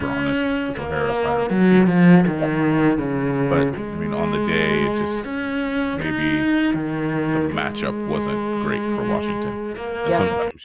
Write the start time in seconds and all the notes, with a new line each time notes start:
0.00 C#4
0.77 A#3
1.50 F#3
1.86 F3
2.27 D#3
2.98 C#3
3.76 G#3
5.24 C#4
6.02 D#4
6.74 D#3
7.51 G#3
9.76 A#3